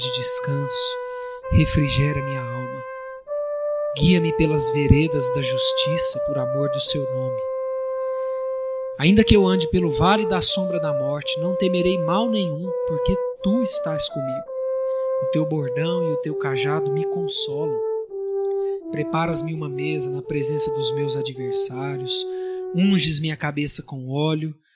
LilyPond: \new Staff \with { instrumentName = "horn" } { \time 4/4 \tempo 4 = 83 b'2 c''2~ | c''8 d''4 a'4. b'8 c''8~ | c''8 d''4 c''2~ c''8~ | c''8 ais'4 a'4 d''4 c''8~ |
c''4. b'4 c''8 d''8 e''8 | c''4. b'4 g'4. | a'4 g'4 e'4 fis'4 | a'4. g'8 fis'2 | }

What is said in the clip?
de descanso, refrigera minha alma. Guia-me pelas veredas da justiça por amor do seu nome. Ainda que eu ande pelo vale da sombra da morte, não temerei mal nenhum, porque tu estás comigo. O teu bordão e o teu cajado me consolam. Preparas-me uma mesa na presença dos meus adversários, unges minha cabeça com óleo,